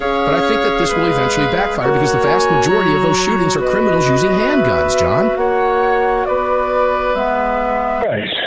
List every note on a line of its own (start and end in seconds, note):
0.00 0.87 C#4
0.00 1.79 G#4
0.00 0.88 C#5
0.00 1.79 F5
0.88 1.81 G#3
0.88 1.78 B4
1.79 2.67 A#3
1.79 7.16 F#4
1.79 3.58 C#5
1.79 2.24 F#5
2.25 2.66 G#5
2.66 3.57 F#3
2.66 3.56 A#5
3.59 5.36 B3
3.59 5.38 B4
3.59 4.49 D#5
4.49 5.36 E5
5.36 6.26 A#3
5.36 6.27 C#5
5.36 6.25 F#5
6.25 7.14 B3
6.25 8.04 B4
6.25 7.15 D5
7.14 8.04 G#3
7.14 8.04 B3
7.14 8.04 E5